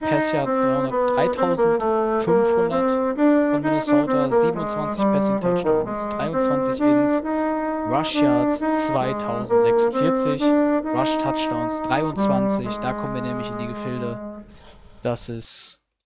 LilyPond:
\new Staff \with { instrumentName = "bassoon" } { \time 4/4 \tempo 4 = 133 dis'4 c'4 b4 c'8 ais8 | a4 ais4 c'4 d'4 | dis'8 d'8 c'8 ais8 gis4 g4 | f8 dis8 gis4 c'4 d'4 |
dis'2 d'4 dis'4 | gis4 ais4 c'4 d'4 | dis'2. g4 | gis1 | }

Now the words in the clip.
Pass Yards 300, 3500 von Minnesota, 27 Passing Touchdowns, 23 Ins, Rush Yards 2046, Rush Touchdowns 23. Da kommen wir nämlich in die Gefilde. Das ist